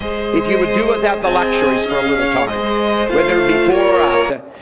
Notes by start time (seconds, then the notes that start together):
0.00 G#3 G#4 C5 D#5
1.22 C4 D#5 G#5
1.84 C#4 F5
2.18 C#5
2.46 G#3 C5 D#5
3.07 A3 F4 F5
3.71 A#3 A#4 C#5